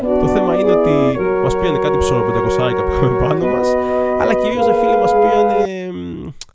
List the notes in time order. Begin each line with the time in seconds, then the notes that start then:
0.00 B3 D4 F#4 D5
0.59 E4 G#4
1.12 F#3 F#4 A#4 C#5
3.39 B3 B4 D#5
4.55 A#3 G#4 F5
5.10 G#3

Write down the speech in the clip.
Το θέμα είναι ότι μας πήρανε κάτι ψωρο 500 που είχαμε πάνω μας, αλλά κυρίως, φίλε, μας πήρανε,